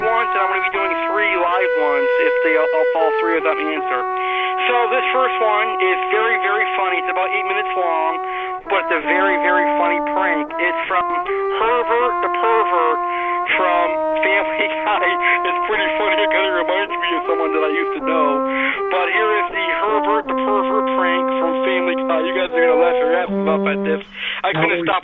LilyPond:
\new Staff \with { instrumentName = "trombone" } { \time 4/4 \tempo 4 = 80 fis'4 e'4 b'2 | a'8 g'8 fis'2.~ | fis'2.~ fis'8 e'8 | d'2 e'8 f'8 g'8 e'8 |
f'2 dis'2 | f'4 dis'4. f'8 g'4 | c'4 g'8 f'8 e'8 d'8 c'4~ | c'2 b4 g4 | }